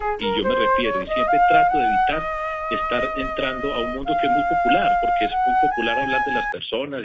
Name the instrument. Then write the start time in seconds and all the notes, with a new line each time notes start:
flute
0.00 G#4
0.21 A#4
0.42 C5
0.82 C#5
1.07 D#5
1.27 F5
1.68 F#5
2.10 D#5
4.04 F5
5.30 F#5
5.70 G#5